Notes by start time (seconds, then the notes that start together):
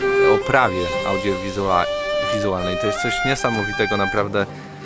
0.00 G4
0.40 C5
1.68 D5
2.58 D#5
2.95 F5
3.38 G5